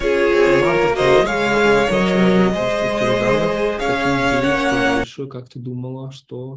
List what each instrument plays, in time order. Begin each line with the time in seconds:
0.00 cello C#4, viola F4, violin G#4 C#5
0.33 cello C4
0.63 cello A#3, violin A#4
0.92 viola F#4, violin C5 D#5
1.24 cello G#3, viola G#4, violin C#5 F5
1.88 cello F#3, viola A#4, violin D#5
2.53 cello G#3, viola G#4, violin C5
3.78 cello C#4, violin C#5 F5
4.41 cello A#3, viola C#4, violin F#5